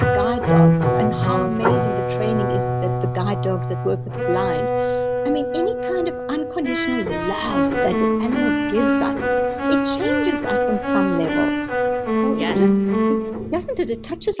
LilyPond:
\new Staff \with { instrumentName = "double bass" } { \time 4/4 \tempo 4 = 144 b4 e4 b,4 fis4 | b,1~ | b,2 b2~ | b1 |
e'4 dis'4 cis'8 b8 a4 | d'4 cis'4 b4 cis'4 | d'4 b4 cis'4 d'4 | b4 a4 g4 a4 | }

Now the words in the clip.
the guide dogs and how amazing the training is that the guide dogs that work with the blind. I mean, any kind of unconditional love that the animal gives us it changes us on some level. Or Yes. it just it, doesn't it? It touches